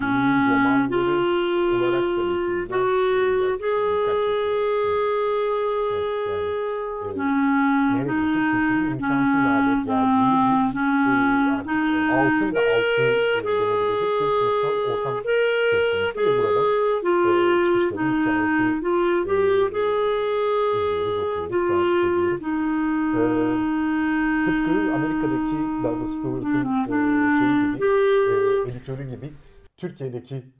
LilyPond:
\new Staff \with { instrumentName = "clarinet" } { \time 4/4 \tempo 4 = 67 cis'4 f'2 fis'4 | gis'1 | cis'4 dis'4 cis'4 c'4 | cis'4 dis'4 ais'4 gis'4~ |
gis'4 ais'4 gis'4 f'4 | dis'4 f'8 g'8 gis'2 | f'4 dis'2.~ | dis'4. d'16 c'16 d'4 g'4 | }